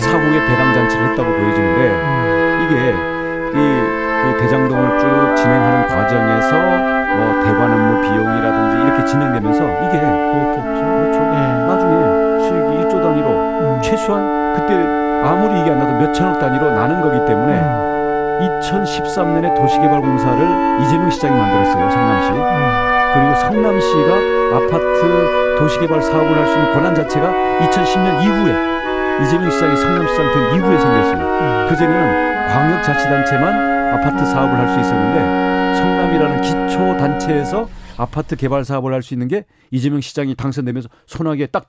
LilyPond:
<<
  \new Staff \with { instrumentName = "flute" } { \time 4/4 \tempo 4 = 51 c''4 b'2 c''4 | d''8 e''16 f''16 e''4 g''2 | fis''4 e''2. | fis''1~ |
fis''8 g''8 a''4 g''4 fis''4 | cis''4 d''4 e''4 fis''4 | gis''2 fis''2 | f''4 fis''2. | }
  \new Staff \with { instrumentName = "oboe" } { \time 4/4 a'4 gis'2 a'4 | g'2. e'4 | a'1~ | a'1~ |
a'2 b'8 cis''8 d''4 | cis''4 b'4 ais'4 b'4~ | b'4 e''8 dis''8 cis''8 ais'8 gis'4~ | gis'4 ais'2. | }
  \new Staff \with { instrumentName = "clarinet" } { \time 4/4 e'1 | d'4 c'4 d'4 e'4 | d'4 cis'2. | d'1~ |
d'4 e'4 d'8 cis'8 b4 | fis'2 e'4 fis'4 | e'8 fis'8 gis'4 cis'8 fis'8 dis'8 b8 | cis'1 | }
  \new Staff \with { instrumentName = "bassoon" } { \time 4/4 a4 e2 a4 | b4 c'4 b4 cis'4 | d'4 a2. | d'2 d2~ |
d16 d'16 d16 d'16 cis'4 b2 | ais4 b4 cis'4 dis'4 | e'8 dis'8 cis'8 b8 ais8 dis'8 b8 gis8 | cis'8 cis8 fis2. | }
>>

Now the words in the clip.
사후에 배당 잔치를 했다고 보여지는데 음. 이게 이 그 대장동을 쭉 진행하는 과정에서 뭐 대관 업무 비용이라든지 이렇게 진행되면서 이게 그랬겠죠. 그렇죠. 예. 나중에 수익이 1조 단위로 음. 최소한 그때 아무리 이게 안 나도 몇 천억 단위로 나는 거기 때문에 음. 2013년에 도시개발공사를 이재명 시장이 만들었어요. 성남시. 음. 그리고 성남시가 아파트 도시개발 사업을 할 수 있는 권한 자체가 2010년 이후에 이재명 시장이 성남시장 된 이후에 생겼어요. 음. 그전에는 광역자치단체만 아파트 사업을 할 수 있었는데 성남이라는 기초 단체에서 아파트 개발 사업을 할 수 있는 게 이재명 시장이 당선되면서 손아귀에 딱